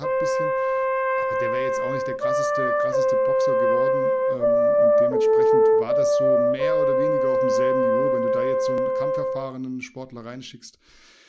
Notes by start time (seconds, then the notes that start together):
0.01 C5
2.20 D5
2.92 C5
4.40 D5
5.11 A4
5.87 D5
6.58 C5